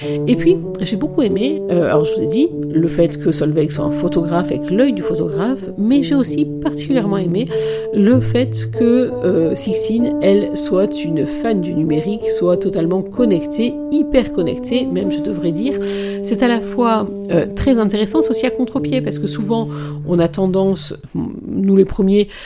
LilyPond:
\new Staff \with { instrumentName = "tuba" } { \time 4/4 \tempo 4 = 96 d8 e8 fis4 g4 a4 | d2 d'2 | a8 g8 fis8 e8 d4 e4 | a4 a,4 a8 b8 cis'8 a8 |
d'2. ais8 a8 | g4 d'2 b8 c'8 | d'4 g2.~ | g4 a4 d2 | }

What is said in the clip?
Et puis, j'ai beaucoup aimé, euh, alors je vous ai dit, le fait que Solveig soit un photographe avec l'œil du photographe, mais j'ai aussi particulièrement aimé le fait que euh, Sixtine, elle, soit une fan du numérique, soit totalement connectée, hyper connectée, même je devrais dire. C'est à la fois euh, très intéressant, c'est aussi à contre-pied, parce que souvent, on a tendance, nous les premiers,